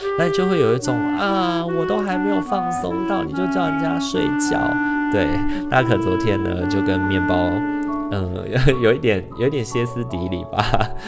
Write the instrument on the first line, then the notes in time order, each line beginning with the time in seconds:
clarinet
0.00 G4
0.80 D4
1.23 E4
1.64 F#4
2.08 D4
2.44 B3
2.87 E4
3.28 C#4
4.11 D4
5.76 E4
6.57 D4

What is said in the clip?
那你就会有一种啊，我都还没有放松到，你就叫人家睡觉。对，大可昨天呢就跟面包。嗯，有一点，有一点歇斯底里吧。